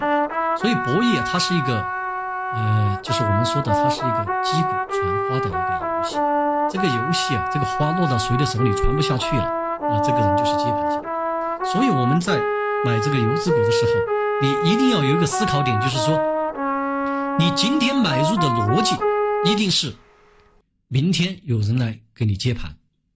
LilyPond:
\new Staff \with { instrumentName = "trombone" } { \time 4/4 \tempo 4 = 98 d'8 e'8 fis'2.~ | fis'4 e'4 d'8 e'8 fis'4 | g'4 fis'8 e'8 d'4 fis'4~ | fis'2 g'4 e'4 |
d'2 e'4 fis'4 | gis'2 ais'4 gis'4~ | gis'4 fis'4 dis'4 cis'4~ | cis'4. dis'8 f'8 fis'8 gis'4 | }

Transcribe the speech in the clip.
所以博弈，它是一个，呃，就是我们说的，它是一个击鼓传花的一个游戏。这个游戏啊，这个花落到谁的手里传不下去了，那这个人就是接盘侠。所以我们在买这个游资股的时候，你一定要有一个思考点，就是说，你今天买入的逻辑一定是明天有人来给你接盘。